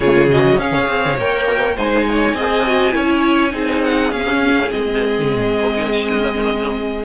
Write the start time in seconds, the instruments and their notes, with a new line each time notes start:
0.00 cello C#3, viola F4, violin G#4 C#5
0.30 viola F#4, violin D#5
0.57 cello C#4, viola G#4, violin C#5 F5
0.88 cello C4
1.17 cello A#3, viola A#4, violin G5
1.75 cello G#3, viola D#4, violin C5 G#5
2.11 violin C#5
2.33 cello C4, viola G#4, violin D#5
2.66 viola F#4
2.91 cello C#4, viola E4, violin C#5
3.51 cello C4, viola D#4, violin G#4
3.83 violin F#5
4.10 viola C#4, cello C#4, violin F5
4.70 cello G#3, viola C4, violin D#5